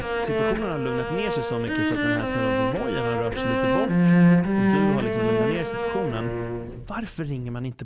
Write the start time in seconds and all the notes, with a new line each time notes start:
0.00 A#3
0.28 A3
0.57 A#3
1.67 D#4
1.95 D4
2.19 C4
2.76 A#3
3.35 C4
3.88 F3
4.44 G3
5.01 A3
5.55 A#3
6.12 A#2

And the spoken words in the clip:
situationen har lugnat ner sig så mycket så att den här snubben på vojen har rört sig lite bort och du har liksom lugnat ner situationen. Varför ringer man inte